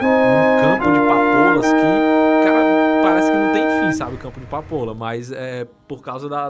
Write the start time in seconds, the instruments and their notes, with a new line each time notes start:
0.00 tuba C4, trombone D#4, horn C5, trumpet G#5
0.78 tuba D4, trombone F4, horn A#4, trumpet F5
1.59 tuba D#4, trombone D#4, trumpet G5